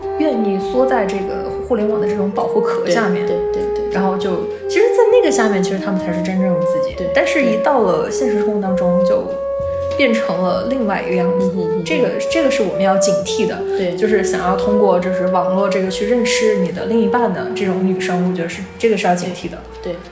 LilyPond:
\new Staff \with { instrumentName = "horn" } { \time 4/4 \tempo 4 = 104 g'2. gis'4 | ais'4 gis'2. | g'2 dis'4 c''4 | cis''4. ais'8 gis'4 c''4 |
cis''2. b'4 | a'8 b'8 cis''4 d''4 a'8 g'8 | fis'4 b'4 cis''4. b'8~ | b'4 ais'4 fis'2 | }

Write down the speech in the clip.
愿意缩在这个互联网的这种保护壳下面，对对对，然后就其实，在那个下面，其实他们才是真正的自己，对。但是，一到了现实生活当中，就变成了另外一个样子。这个这个是我们要警惕的，对，就是想要通过就是网络这个去认识你的另一半的这种女生，我觉得是这个是要警惕的，对，